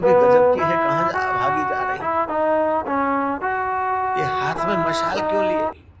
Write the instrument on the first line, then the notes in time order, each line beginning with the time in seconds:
trombone
0.02 B3
0.57 E4
1.14 F#4
2.01 E4
2.28 D#4
2.86 C#4
3.41 F#4
4.57 E4
5.15 D#4